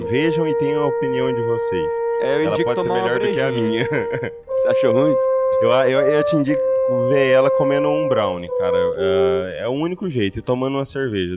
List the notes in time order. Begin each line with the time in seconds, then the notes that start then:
0.00 A#4
4.47 C5
5.94 D5
6.46 C5
8.47 B4
8.96 G4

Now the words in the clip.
vejam e tenham a opinião de vocês. É, eu Ela indico pode ser melhor do que a minha. Você achou ruim? Eu, eu, eu te indico ver ela comendo um brownie, cara. É, é o único jeito, e tomando uma cerveja.